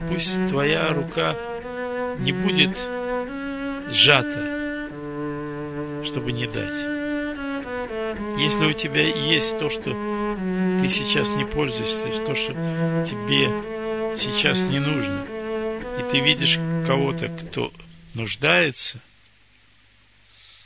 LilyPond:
\new Staff \with { instrumentName = "cello" } { \time 4/4 \tempo 4 = 110 e8 fis8 gis8 e8 ais4 b4 | fis4 b4 cis'4 d'4~ | d'4 d2. | d'4. cis'8 b8 a8 gis4 |
a2 gis4 fis4 | gis4 a2 e4 | gis4 a4 gis8 fis8 cis'4 | a4 b4 e2 | }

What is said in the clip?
пусть твоя рука не будет сжата, чтобы не дать. Если у тебя есть то, что ты сейчас не пользуешься, то, что тебе сейчас не нужно, и ты видишь кого-то, кто нуждается,